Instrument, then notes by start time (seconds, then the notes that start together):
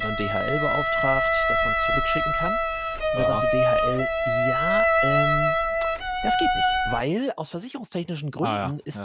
violin
0.00 E5
3.00 D#5
3.98 E5
6.00 F#5